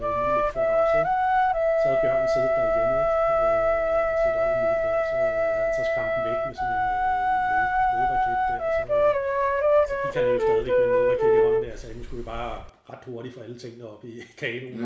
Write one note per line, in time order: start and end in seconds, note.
0.00 0.51 D5
0.54 1.03 E5
1.03 1.53 F#5
1.53 6.53 E5
6.55 8.59 F#5
8.59 8.84 E5
8.88 9.13 D5
9.13 9.61 C#5
9.61 9.86 D5
9.87 10.13 C#5
10.14 10.38 B4
10.38 10.64 A4
10.67 11.17 B4
11.17 11.69 A4